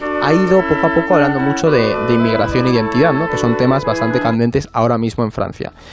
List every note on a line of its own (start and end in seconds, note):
0.00 0.55 D4
0.00 0.55 F#4
0.00 1.62 A4
0.00 0.54 D5
0.54 1.07 C#4
0.54 1.10 E4
0.54 1.08 E5
1.07 1.34 D4
1.07 1.35 D4
1.07 1.64 F#5
1.35 1.63 C#4
1.35 1.62 E4
1.62 1.91 B3
1.62 2.17 F#4
1.62 2.72 B4
1.62 2.18 D5
1.91 2.18 A3
2.18 2.73 G#3
2.18 3.28 E4
2.18 2.45 E5
2.49 2.72 D5
2.72 3.26 A3
2.72 3.81 A4
2.72 3.26 C#5
3.26 3.81 D3
3.26 3.81 F#4
3.26 4.35 B4
3.81 4.36 E3
3.81 4.05 E4
3.81 4.36 G#4
4.05 4.33 D4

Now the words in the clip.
ha ido poco a poco hablando mucho de, de inmigración e identidad, ¿no? Que son temas bastante candentes ahora mismo en Francia.